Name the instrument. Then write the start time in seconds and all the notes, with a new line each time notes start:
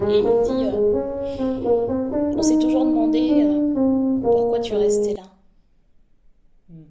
tuba
0.00 G#3
0.24 A#3
0.48 C4
0.71 G#3
0.92 C#4
1.37 C4
1.64 A#3
1.87 C4
2.12 D4
2.37 D#4
3.28 D4
3.74 C4
4.23 A#3
4.69 G#3